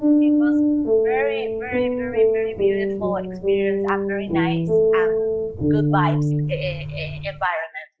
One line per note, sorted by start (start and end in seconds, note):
0.00 0.85 D4
0.85 1.71 A3
1.72 2.13 B3
2.13 2.56 A3
2.58 3.00 G3
3.01 3.42 F#3
3.42 4.28 G3
4.29 4.67 E3
4.67 5.53 A3
5.60 6.46 D3